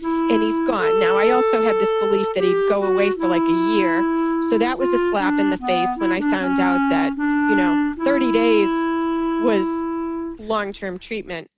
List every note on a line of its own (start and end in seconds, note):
0.00 0.77 E4
0.77 2.36 A4
2.36 2.76 G4
2.78 3.16 F#4
3.16 4.76 E4
4.76 5.16 F4
5.17 5.57 D4
5.58 5.96 B3
5.96 6.16 E4
6.17 6.37 D4
6.38 7.15 C#4
7.15 7.95 D4
7.96 10.36 E4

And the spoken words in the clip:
and he's gone. Now, I also had this belief that he'd go away for like a year. So that was a slap in the face when I found out that, you know, 30 days was long term treatment.